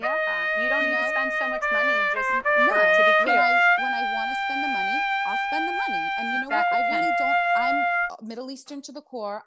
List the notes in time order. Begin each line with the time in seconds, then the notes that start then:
0.02 D#5
1.61 D5
2.15 C5
2.44 D5
2.71 D#5
3.26 F5
3.77 G5
6.49 F5